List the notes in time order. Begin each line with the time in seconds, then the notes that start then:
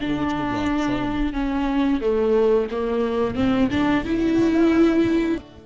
0.00 D4
1.33 C#4
2.00 A3
2.71 A#3
3.35 C4
3.70 D4
4.04 E4